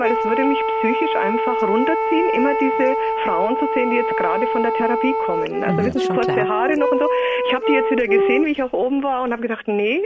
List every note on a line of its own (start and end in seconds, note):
0.00 5.47 A4
5.47 5.89 G4
5.92 6.76 F#4
6.76 7.59 B4
7.59 8.02 A4
8.05 8.47 G4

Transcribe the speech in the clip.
weil es würde mich psychisch einfach runterziehen, immer diese Frauen zu sehen, die jetzt gerade von der Therapie kommen. Also mhm, wissen Sie, kurze klar. Haare noch und so. Ich habe die jetzt wieder gesehen, wie ich auch oben war und habe gedacht, nee,